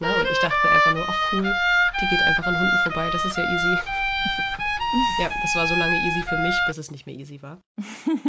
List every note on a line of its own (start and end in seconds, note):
0.02 0.24 A#4
0.24 0.48 C5
0.49 0.95 D5
0.95 1.43 D#5
1.43 1.91 F5
1.93 2.41 G5
2.42 2.89 F5
2.89 3.34 D#5
3.34 3.82 F5
3.86 4.58 G5
4.58 4.79 G#5
4.79 5.27 A#5
5.29 6.25 G#5
6.26 6.72 F5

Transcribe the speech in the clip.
Ne? Und ich dachte mir einfach nur, ach cool, die geht einfach an Hunden vorbei, das ist ja easy. ja, das war so lange easy für mich, bis es nicht mehr easy war.